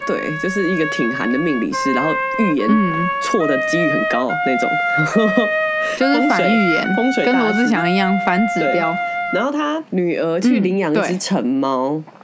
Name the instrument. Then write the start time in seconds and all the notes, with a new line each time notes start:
trumpet
0.00 C#5
1.71 C5
2.58 C#5
3.39 D#5
4.29 F5
5.10 D#5
6.00 F5
6.84 F#5
7.75 F5